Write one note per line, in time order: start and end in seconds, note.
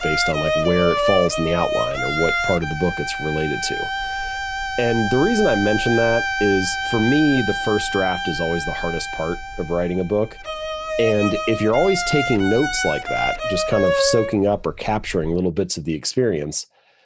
0.00 0.33 F5
0.33 0.64 D#5
0.64 1.29 D5
1.30 1.94 D#5
1.94 2.59 F5
2.61 10.44 G5
10.44 11.72 D#5
11.72 12.37 F5
12.39 13.04 F#5
13.05 13.37 F5
13.38 13.71 D#5
13.71 14.36 C#5